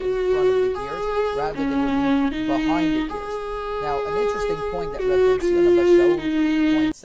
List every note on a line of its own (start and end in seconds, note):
0.00 0.74 F#4
0.74 1.51 G#4
1.55 2.31 C#4
2.31 3.08 D#4
3.09 4.99 G#4
4.99 5.37 F#4
5.41 6.17 F4
6.18 6.92 D#4